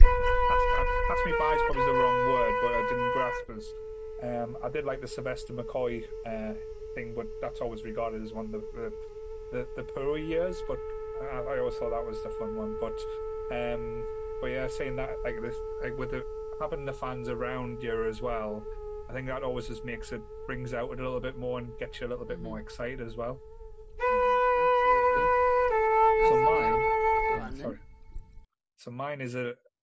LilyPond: \new Staff \with { instrumentName = "flute" } { \time 4/4 \tempo 4 = 70 b'4. ais'8 b'2 | a'1~ | a'1~ | a'1~ |
a'1~ | a'1~ | a'1 | b'2 a'2 | }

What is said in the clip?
pass, pass me by is probably the wrong word, but I didn't grasp as. Um, I did like the Sylvester McCoy uh thing, but that's always regarded as one of the the the, the poorer years. But I, I always thought that was the fun one. But um, but yeah, saying that like this, like with the having the fans around you as well, I think that always just makes it brings out a little bit more and gets you a little bit more excited as well. hmm absolutely So Absolutely. mine, go yeah, on sorry. then So mine is a.